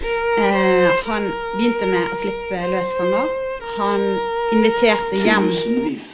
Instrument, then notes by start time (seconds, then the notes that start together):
violin
0.02 A#4
0.51 C5
1.03 A#4
2.59 C5
3.60 A#4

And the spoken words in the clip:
Eh, han begynte med å slippe løs fanger. Han inviterte hjem Tusenvis.